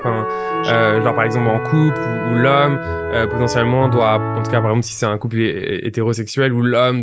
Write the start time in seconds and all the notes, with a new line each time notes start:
0.00 F#3 F#4 A4 C#5
0.49 E3
0.93 D3 B4
1.44 B2
1.87 E3 E4
2.82 E2 G#4
3.30 D4
3.78 A2 C#4 E4 A4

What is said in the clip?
Enfin, euh, genre par exemple en couple où, l'homme euh, potentiellement doit, en tout cas par exemple si c'est un couple hétérosexuel où l'homme